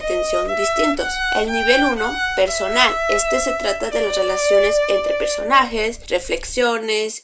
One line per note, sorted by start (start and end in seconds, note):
0.00 0.47 D#5
0.47 0.96 E5
0.97 1.46 F#5
1.47 1.95 G5
1.96 2.45 F#5
2.46 3.91 E5
3.91 5.62 D5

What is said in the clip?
tensión distintos. El nivel 1, personal. Este se trata de las relaciones entre personajes, reflexiones,